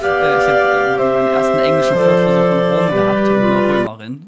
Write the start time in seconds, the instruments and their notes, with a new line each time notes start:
0.00 double bass B3, clarinet G4 F5, violin D5
0.96 double bass C4, violin C5, clarinet E5
1.92 double bass F3, clarinet A4 D5
2.89 double bass G3, clarinet G4, violin B4
3.39 clarinet F4